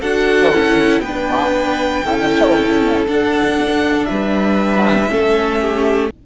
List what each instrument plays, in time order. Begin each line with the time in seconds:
0.00 cello D4, viola F#4, violin A4 F#5
0.53 cello C#4, viola E4
1.00 cello B3, violin B4 G5
1.06 viola D4
2.04 cello C#4, viola E4, violin A4
3.07 cello D4, viola D4, violin F#5
4.04 cello G3, violin B4 E5
5.08 cello A3, viola C#4, violin A4
5.61 violin G4